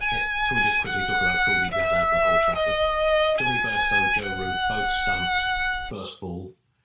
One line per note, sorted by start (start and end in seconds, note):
0.00 0.85 G#5
0.86 1.70 F#5
1.71 2.55 E5
2.55 3.37 D#5
3.37 4.22 G#5
4.22 5.91 F#5